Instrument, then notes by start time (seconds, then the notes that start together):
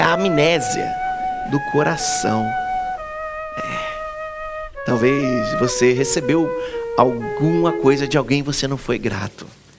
flute
0.00 E5
0.51 F#5
1.48 G#5
1.97 F#5
2.96 D#5
4.74 C#5
5.21 D#5
5.68 B4
5.94 A#4
6.20 B4
6.70 A#4
7.19 G#4